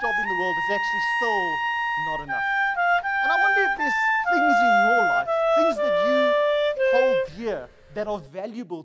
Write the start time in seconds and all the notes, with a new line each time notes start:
0.00 G#5
0.24 A#5
2.27 G5
2.75 F5
3.02 G5
3.77 A5
4.24 F5
5.25 E5
5.75 D5
6.76 C5